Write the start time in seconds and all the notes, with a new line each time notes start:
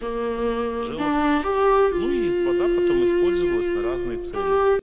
0.01 A#3
0.98 D4
1.43 G4
1.91 F4
4.34 G4